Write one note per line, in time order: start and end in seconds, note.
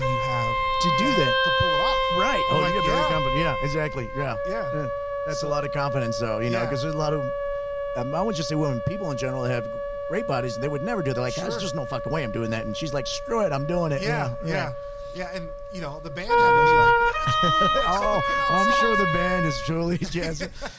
0.00 4.26 C5
4.26 16.26 C#5
16.28 17.13 A#4
17.13 17.98 D#5
18.00 19.72 C#5